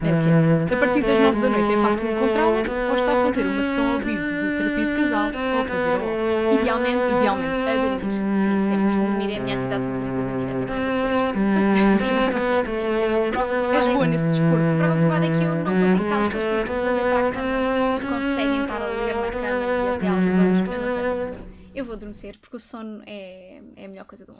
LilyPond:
\new Staff \with { instrumentName = "cello" } { \time 4/4 \tempo 4 = 90 e4 b8 a8 gis4 a4 | b4 cis'4 d'2 | c'8 b8 a4 b4 c'4 | g2 c2 |
c'4 g4 c'8 b8 a4 | b4 e2~ e8 fis8 | gis8 a8 b4 c'4 cis'4 | ais4 b4 fis4 b4 | }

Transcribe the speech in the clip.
É o que é. A partir das nove da noite é fácil encontrá-la, ou está a fazer uma sessão ao vivo de terapia de casal, ou a fazer OO. Idealmente, Idealmente. a dormir. Sim, sempre. Dormir é a minha atividade favorita da vida, até mais do que ler. Sim, sim, sim. Prova provada És é boa nesse desporto. Prova provada é que eu não consigo. Aquelas pessoas que dizem vou ler para a cama e conseguem estar a ler na cama e até altas horas. Eu não sou essa pessoa. Eu vou adormecer porque o sono é, é a melhor coisa do mundo.